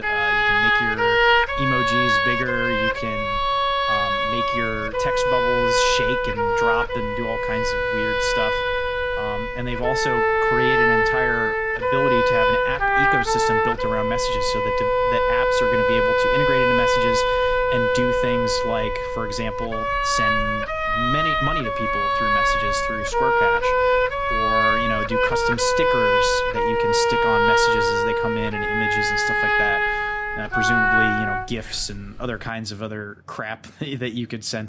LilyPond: \new Staff \with { instrumentName = "oboe" } { \time 4/4 \tempo 4 = 61 gis'4 ais'8 cis''4 c''8 cis''4~ | cis''4 b'4. ais'8 b'4~ | b'2 a'2 | b'4 g'8 a'8 b'2~ |
b'1 | cis''4 dis''4 cis''4. ais'8 | b'8 cis''4 b'16 ais'16 b'4 ais'4~ | ais'4 gis'2 fis'4 | }